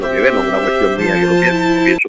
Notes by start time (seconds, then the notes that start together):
0.00 C4 G4 C5 E5
0.97 F3 F4 A5
1.50 E4